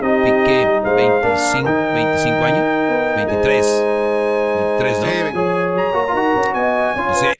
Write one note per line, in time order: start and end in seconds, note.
0.00 0.61 C4
0.00 1.21 D#4
0.00 0.83 G4
0.00 0.83 D#5
0.61 0.82 G3
0.83 1.22 G#3
0.83 1.23 C5
0.83 1.65 F5
1.21 1.63 A#3
1.21 1.62 D4
1.21 3.27 A#4
1.64 2.46 D#3
1.64 5.34 D#4
1.64 3.27 G5
2.47 2.88 D#4
2.88 3.18 B3
3.18 3.28 A#3
3.27 5.33 G#3
3.27 5.33 C5
3.27 5.72 G#5
5.33 5.74 F3
5.33 5.93 G#4
5.33 6.12 C#5
5.74 5.92 F#3
5.74 6.53 A#5
5.92 6.13 A#3
5.92 6.03 F#4
6.07 6.33 D#4
6.07 6.16 F4
6.07 6.53 A#4
6.16 6.97 F#4
6.35 6.54 C#4
6.53 6.95 B3
6.53 6.95 D#5
6.53 7.34 G#5
6.95 7.34 C#4
6.95 7.34 F4
6.95 7.14 C#5
7.14 7.34 B4